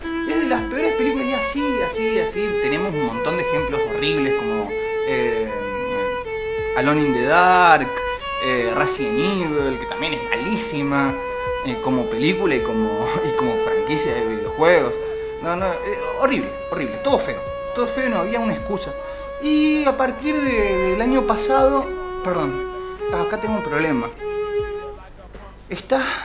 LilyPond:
\new Staff \with { instrumentName = "violin" } { \time 4/4 \tempo 4 = 77 e'4 a'8 cis''8 b'8 a'8 gis'8. a'16 | b'8. a'16 gis'4 a'4 b'4 | a'2 b'8 cis''8 fis'8 gis'8 | ais'2 b'4 a'4~ |
a'1 | b'4 cis''2.~ | cis''2 c''4 gis'4 | fis'4. gis'8 ais'4 gis'4 | }